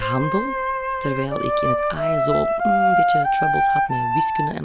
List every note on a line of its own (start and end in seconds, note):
0.00 1.27 C5
1.30 1.94 D5
1.95 2.59 E5
2.59 3.23 F5
3.23 3.88 G5
3.89 4.53 A5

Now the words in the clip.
handel. Terwijl ik in het ASO mm, een beetje troubles had met wiskunde en